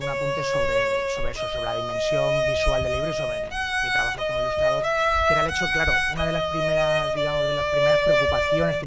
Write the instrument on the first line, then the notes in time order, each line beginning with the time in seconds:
violin
0.01 C#5
1.35 D#5
3.50 F#5
4.18 D#5
4.83 E5
5.48 F#5
6.16 D#5
7.16 D5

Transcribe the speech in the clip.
un apunte sobre, sobre eso, sobre la dimensión visual del libro y sobre mi trabajo como ilustrador, que era el hecho, claro, una de las primeras, digamos, de las primeras preocupaciones que